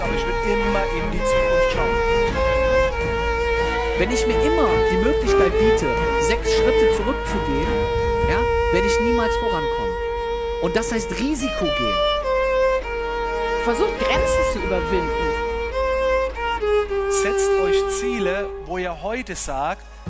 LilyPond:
\new Staff \with { instrumentName = "violin" } { \time 4/4 \tempo 4 = 103 ais'2 c''4 ais'4 | c''4 ais'2 a'4~ | a'4 g'8 a'8 ais'4 a'4 | ais'1~ |
ais'2.~ ais'8 dis''8 | d''4 c''4 ais'2 | c''4 ais'2 c''4 | ais'8 gis'8 g'2. | }